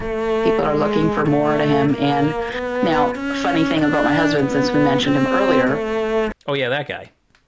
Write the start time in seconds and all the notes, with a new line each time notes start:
0.00 A3
0.62 G#3
1.27 A3
1.89 A#3
2.52 B3
3.15 C#4
3.79 D4
4.39 B3
5.05 C4
5.67 A3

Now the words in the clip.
People are looking for more to him. And now, funny thing about my husband, since we mentioned him earlier. Oh, yeah, that guy.